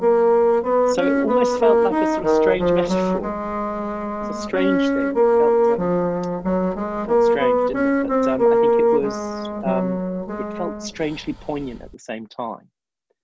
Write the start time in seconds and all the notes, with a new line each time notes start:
0.00 A#3
0.62 B3
0.96 C#4
1.26 B3
1.59 A#3
1.90 D#4
2.22 D#3
2.59 F3
2.88 F#3
3.22 G#3
4.52 C#4
5.14 A#3
5.77 F3
6.44 F#3
6.75 G#3
7.06 A#3
7.37 B3
7.72 C#4
8.08 C4
8.38 A#3
9.01 G#3
9.64 F#3
10.26 G#3